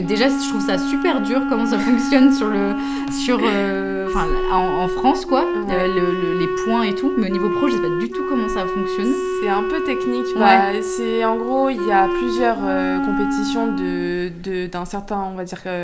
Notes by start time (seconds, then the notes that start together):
0.00 C#4
4.02 F#4
5.24 F4
5.66 F#4
7.26 F4
8.08 F#4
11.74 F4
12.52 C#4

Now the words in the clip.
que déjà je trouve ça super dur comment ça fonctionne sur le sur euh, en, en France quoi Ouais. le- le- les points et tout mais au niveau pro je sais pas du tout comment ça fonctionne. C'est un peu technique. Ouais. Bah, c'est en gros, il y a plusieurs compétitions de, de- d'un certain, on va dire,